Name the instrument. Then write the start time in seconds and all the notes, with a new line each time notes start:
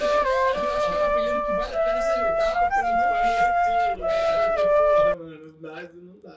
flute
0.00 D5
0.24 C5
0.52 D5
1.72 E5
2.54 F5
2.70 G5
2.82 F5
4.01 E5
4.56 D5